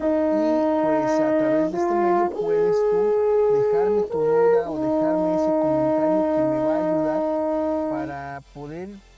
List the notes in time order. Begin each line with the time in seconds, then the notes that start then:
0.00 D#4
1.72 F4
2.34 G#4
4.10 A#4
4.65 D#4